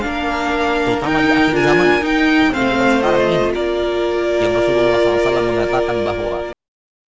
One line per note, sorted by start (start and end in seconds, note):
0.00 1.04 A#3
0.00 1.01 D4
0.00 1.00 F5
0.06 2.52 A#4
1.01 1.51 D#4
1.01 1.52 D#4
1.01 1.55 G5
1.51 2.01 D4
1.51 2.01 F4
1.51 2.05 G#5
2.01 2.51 D#4
2.01 2.53 G5
2.51 3.55 A3
2.51 3.01 C4
2.51 3.52 C5
2.51 3.02 F5
3.02 6.52 F4
3.02 3.52 D#5
3.53 6.53 A#3
3.53 6.53 A#4
3.53 6.53 D5